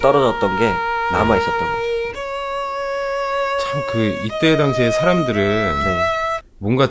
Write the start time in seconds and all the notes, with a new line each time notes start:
0.00 A#4
2.14 C#5
4.29 D#5
5.34 E5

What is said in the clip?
떨어졌던 게 남아 있었던 거죠. 참그 이때 당시에 사람들은 네. 뭔가